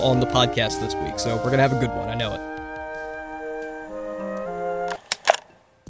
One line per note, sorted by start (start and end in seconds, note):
0.00 0.58 D4
0.00 0.57 F4
0.00 0.28 A#4
0.00 0.55 F5
0.28 0.56 G#4
0.57 1.66 D#4
0.57 1.10 D#4
0.57 1.09 G4
0.57 1.15 G5
1.09 1.65 G#3
1.09 1.64 C5
1.09 2.24 F5
1.66 2.22 A#3
1.66 2.21 D4
1.66 3.87 A#4
2.23 3.87 D#3
2.23 4.43 D#4
2.23 3.89 G5
3.87 4.15 G#3
3.87 4.95 C5
3.87 4.45 D#5
4.17 4.44 G3
4.43 4.95 F3
4.43 4.95 G#4
4.43 4.95 F5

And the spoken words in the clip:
on the podcast this week, so we're going to have a good one. I know it.